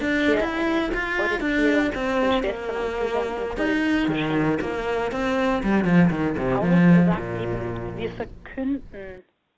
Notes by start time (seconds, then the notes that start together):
0.00 D4
0.40 E4
0.93 F4
1.40 D4
1.94 C4
2.43 A#3
3.57 D#4
4.08 D#3
4.61 A#3
5.11 C4
5.63 G3
5.84 F3
6.10 D#3
6.37 C3
6.61 F3
7.16 A#2